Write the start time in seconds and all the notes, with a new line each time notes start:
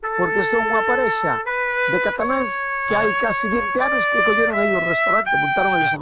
0.02 A4
1.45 B4
2.19 C#5
3.79 D5
4.52 E5
5.25 G5